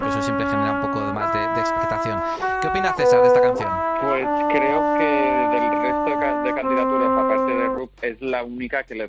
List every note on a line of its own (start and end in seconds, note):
0.00 1.19 C#4
1.19 2.39 E4
2.41 2.97 F#4
2.97 3.57 B3
3.61 4.21 E4
4.21 6.61 D4
6.61 7.78 C4